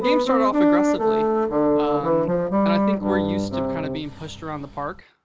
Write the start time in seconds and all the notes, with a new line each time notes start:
0.00 B3
0.25 C4
0.52 D4
0.98 A3
1.49 D3
2.02 E3
2.26 F3
2.50 G3
2.99 G2
3.49 C3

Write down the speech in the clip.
game started off aggressively. Um, and I think we're used to kind of being pushed around the park.